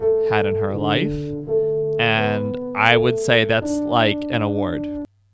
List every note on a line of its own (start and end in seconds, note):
0.00 0.72 A3
0.73 1.46 D3
1.47 2.16 A3
2.16 2.88 B3
2.88 3.60 A3
3.61 5.05 D4